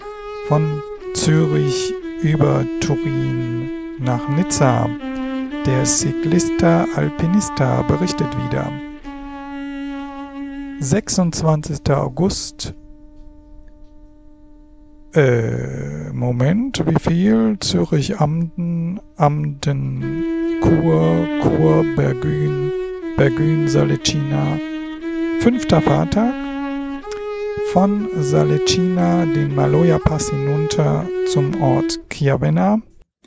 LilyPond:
\new Staff \with { instrumentName = "viola" } { \time 4/4 \tempo 4 = 60 gis'4 fis'4 e'2 | d'4 c'8 d'8 e'4 d'4~ | d'4 cis'2 d'4~ | d'1~ |
d'1 | e'4 d'8 e'8 fis'4 e'4 | dis'4 e'8 dis'8 cis'4 gis'4 | fis'4 e'8 fis'8 gis'4 fis'8 e'8 | }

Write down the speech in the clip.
von Zürich über Turin nach Nizza. Der Cyclista Alpinista berichtet wieder. 26. August. Äh, Moment, wie viel? Zürich, Amden, Amden, Chur, Chur, Bergün, Bergün, Salicina, Fünfter Fahrtag von Salecina den Maloja Pass hinunter zum Ort Chiavenna